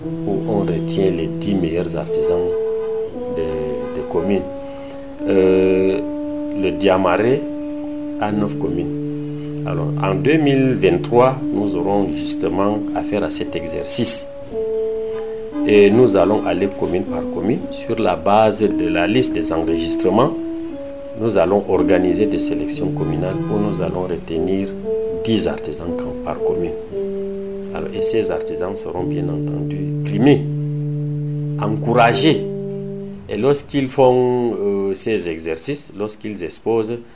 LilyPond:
\new Staff \with { instrumentName = "tuba" } { \time 4/4 \tempo 4 = 58 e2 a4 b4 | cis'4 d'2. | d2. d'4~ | d'4 cis'4 a4 d'4 |
cis'8 b8 cis'4 dis'4 e'4 | cis'4 d'4 d8 e8 fis8 g8 | a4 b8 a8 g4 a4 | d2. g4 | }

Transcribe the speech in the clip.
où on retient les 10 meilleurs artisans des, communes. Euh, le Diamaré a 9 communes. Alors, en 2023, nous aurons justement affaire à cet exercice. Et nous allons aller commune par commune sur la base de la liste des enregistrements. Nous allons organiser des sélections communales où nous allons retenir 10 artisans par commune. Alors, et ces artisans seront bien entendu primés, encouragés. Et lorsqu'ils font euh, ces exercices, lorsqu'ils exposent,